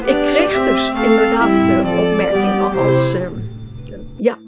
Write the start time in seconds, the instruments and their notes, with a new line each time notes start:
0.00 double bass B3, clarinet D4, viola G4
0.08 violin D5
0.52 clarinet C4, double bass C4, violin E5
0.94 double bass A3, viola A4, violin F5
1.39 double bass G3, viola E4, violin E5
1.83 double bass F3, viola A4, violin D5
2.29 double bass G3, clarinet B3, viola G4
2.73 double bass C3, clarinet E4, violin C5